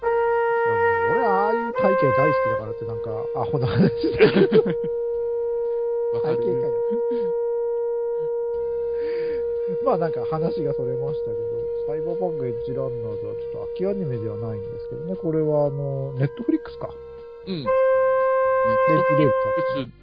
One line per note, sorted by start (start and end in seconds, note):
0.02 1.74 A#4
1.74 2.62 C5
2.66 17.64 A#4
17.64 19.84 C5